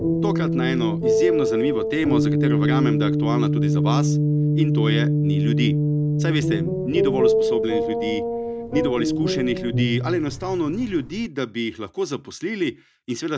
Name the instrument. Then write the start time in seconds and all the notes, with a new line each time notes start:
tuba
0.00 E3
1.01 A3
2.04 D3
6.40 E3
6.64 F#3
6.94 G3
7.17 A3
7.68 A#3
8.72 B3
8.95 D#3
9.22 F#3
9.72 B2